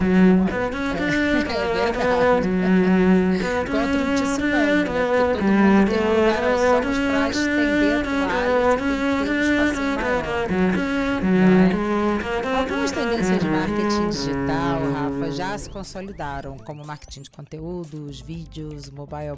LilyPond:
\new Staff \with { instrumentName = "cello" } { \time 4/4 \tempo 4 = 123 fis4 b8 cis'8 d'4 ais4 | b4 fis2 b8 cis'8~ | cis'4 d'4 b4 g4 | a4 b4 cis'4 d'4~ |
d'8 cis'8 b4 cis'4 d'4 | cis'8 b8 ais8 fis8 cis'4 fis4 | gis4 ais8 c'8 cis'8 ais8 fis8 dis8 | gis4 cis2. | }